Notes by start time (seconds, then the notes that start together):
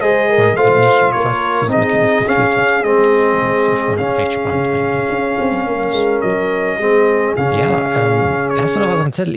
0.00 G#3 G#4 C5 D#5
0.29 A#4
0.55 A3 F4 C5 F5
1.12 A#3 A#4 C#5
1.67 C4 D#4 G#4 D#5
2.27 C#4 F5
2.83 G#3 C4 D#5
3.97 C#4 F5
4.51 C#3
5.09 C#4
5.39 C4
5.66 A#3 A#4
5.92 G#3
6.21 F#3 D#5
6.78 G#3 C4 G#4
7.36 C#3 C#4 F5
8.49 C#5